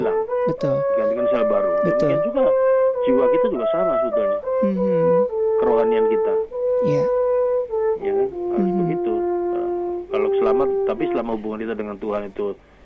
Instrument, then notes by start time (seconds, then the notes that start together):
horn
0.00 A4
0.28 B4
0.58 C#5
1.16 D5
2.35 C5
2.94 B4
3.55 E5
4.12 D5
4.43 C5
4.76 B4
5.29 A4
6.51 B4
7.69 A4
8.00 G4
8.31 F4
10.09 G4
10.97 F4